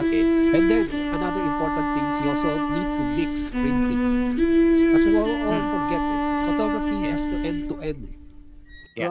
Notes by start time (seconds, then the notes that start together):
0.00 E4
0.91 D4
3.52 B3
4.38 E4
5.24 D4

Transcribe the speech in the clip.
Okay. And then another important thing, is you also need to mix printing. That's what all, all Mm. forget. Eh. Photography Yeah. has to end to end. eh. Yeah.